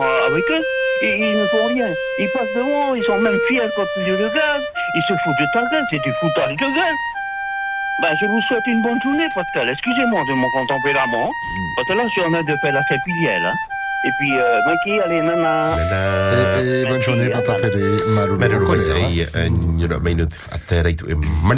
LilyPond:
\new Staff \with { instrumentName = "clarinet" } { \time 4/4 \tempo 4 = 101 ais'4 c''4 d''4 c''4~ | c''4 ais'4 d''2 | f''2 dis''4 ais''4 | g''1~ |
g''8 f''8 ais''4 a''4 ais''4~ | ais''4 g''4 a''4 g''4 | f''4 e''2 d''4 | c''4 b'4 a'4 g'4 | }